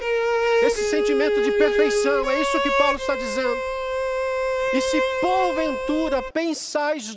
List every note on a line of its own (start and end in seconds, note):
0.00 0.74 A#4
0.75 2.23 G#4
2.23 2.97 C#5
2.97 6.30 C5